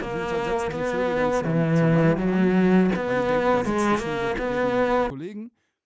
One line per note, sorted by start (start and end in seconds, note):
0.00 0.71 A#3
0.71 1.44 B3
1.44 2.17 E3
2.17 2.90 F#3
2.95 3.65 B3
3.65 3.98 G#3
3.98 4.35 A#3
4.38 5.10 B3